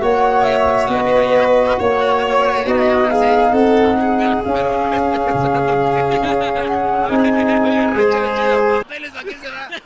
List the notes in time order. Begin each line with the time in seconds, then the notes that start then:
0.00 A#3 F#4 C#5 F#5
0.43 E5
0.88 B3 B4 D#5
1.79 A#3 C#5
2.65 B3 D#4 F#4 D#5
3.10 G#4 F5
3.52 C4 A4 F#5
4.00 G#4
4.43 C#4 F5
5.33 C#3
6.22 C#4
6.66 F#5
7.06 C4 D#4 G#5
7.94 G#3 G#4 C5